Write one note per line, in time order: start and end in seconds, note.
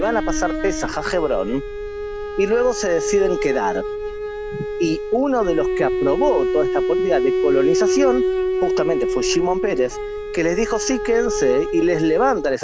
0.00 0.90 D#4
0.93 5.40 G#4
5.40 9.88 F#4
9.90 12.54 G#4